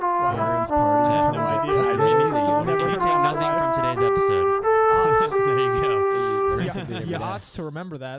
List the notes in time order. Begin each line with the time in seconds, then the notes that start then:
0.00 F4
0.36 E4
0.68 D4
1.35 E4
1.67 G4
1.98 A4
2.31 D4
2.66 G4
2.99 F4
3.33 E4
3.96 G4
4.62 A4
5.30 G4